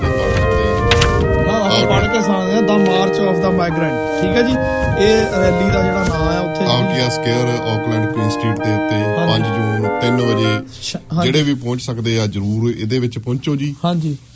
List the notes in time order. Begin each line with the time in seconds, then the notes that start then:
0.00 C4 G4 C5 D#5
0.21 A#3
0.41 A3 F4
0.79 A#3 A#4 D5
1.03 G#3
1.22 G3 D#4 D#5
1.63 G#3 C5 F5
2.04 A#3 D4 A#4
2.23 D#5
2.43 D#3 A#3 G4
3.67 D#4 A#4 G5
4.08 D4
4.50 C4 C5 G#5
4.92 A#3 G4 G5
5.30 G#3 C5 F5
5.70 A#3 D4 A#4
6.11 D#3 D#4 G5
7.76 D#4
8.14 D4 F4 G#5
8.58 D#4 G5
8.98 G#3 C5 G#5
9.37 A#3 C#4 A#4 G5
9.59 G#4
9.79 B3 D4 F5
10.00 G4
10.19 C4 D#5
10.43 F5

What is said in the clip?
ਜੇ ਪੜ ਸਕਦੇ ਆ ਜੀ ਨਾ ਆਪਾਂ ਜੀ। ਕੇ ਸੁਣਾਉਂਦੇ ਆ ਦਾ ਮਾਰਚ ਆਫ ਦਾ ਮਾਈਗ੍ਰੈਂਟ ਠੀਕ ਹੈ ਜੀ ਇਹ ਰੈਲੀ ਦਾ ਜਿਹੜਾ ਨਾਂ ਆ ਉੱਥੇ ਜਿਹੜੀ Aotea Square Auckland Queen Street ਦੇ ਉੱਤੇ ਹਾਂਜੀ। 5 ਜੂਨ 3 ਵਜੇ। ਜਿਹੜੇ ਵੀ ਪਹੁੰਚ ਸਕਦੇ ਆ ਜਰੂਰ ਇਹਦੇ ਵਿੱਚ ਪਹੁੰਚੋ ਜੀ ਹਾਂਜੀ